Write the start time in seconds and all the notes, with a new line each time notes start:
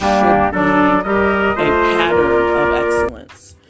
0.00 G3 A#3 D4 G4
0.51 F#3 D4 A4 D5
1.03 G3 G4 A#4 D#5
1.55 A3 F4 C5
2.07 A#3 A#4 D5